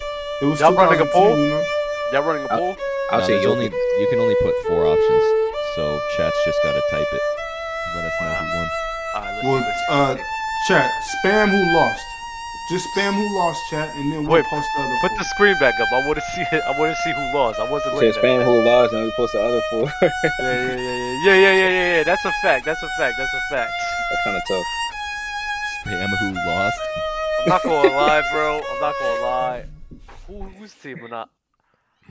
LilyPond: \new Staff \with { instrumentName = "violin" } { \time 4/4 \tempo 4 = 65 d''2. cis''4 | b'4 a'4 d''2 | e''2 f''4 a''4 | g''4 ais''2~ ais''8 a''8~ |
a''8 g''4 f''4. dis''8 d''8~ | d''8 dis''4 fis''4 ais''4 gis''8~ | gis''8 fis''4 f''4 ais''8 gis''4 | fis''8 f''8 dis''4 f''4 cis''4 | }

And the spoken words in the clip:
It was Y'all running a 2010, poll? you know. Y'all running a Uh, poll? I'll No, say only you can only put four options. So chat's just got to type it. Let us wow. know who won. Uh, let's, well, uh, chat spam who lost. Just spam who lost, chat, and then we'll Wait, post the other. Put four. the screen back up. I want to see. It. I want to see who lost. I wasn't looking. Spam who lost, and we post the other four. yeah, yeah, yeah, yeah, yeah, yeah, yeah, yeah. That's a fact. That's a fact. That's a fact. That's kind of tough. Spam who lost. I'm not gonna lie, bro. I'm not gonna lie. Who, whose team or not?